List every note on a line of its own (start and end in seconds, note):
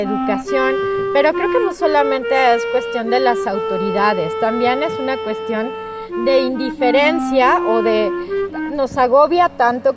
0.00 0.43 C4
0.44 1.30 G4
1.30 1.74 F4
1.78 1.97 G4
1.97 2.19 A4
2.20 3.04 A#4
3.04 3.48 G4
3.50 6.09 A4
6.09 6.51 F4
6.51 6.73 D#4
6.77 6.98 D4
6.98 7.41 C4
7.41 8.27 F4
8.27 8.49 G4
8.49 8.71 D#4